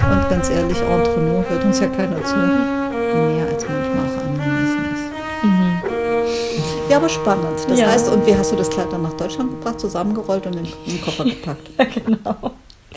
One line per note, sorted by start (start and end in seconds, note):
0.00 0.35 C#4
0.35 0.72 C4
0.72 1.44 A#3
1.44 2.18 C4
2.21 2.90 C#4
2.90 3.64 A#3
3.66 4.38 C4
4.38 5.11 D4
5.11 5.84 D#4
5.87 6.57 A#3
6.57 12.06 D#3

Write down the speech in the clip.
Und ganz ehrlich, entre nous hört uns ja keiner zu, mhm. mehr als manchmal auch angemessen ist. Mhm. Ja, aber spannend. Das ja. heißt, und wie hast du das Kleid dann nach Deutschland gebracht, zusammengerollt und in den Koffer gepackt? genau.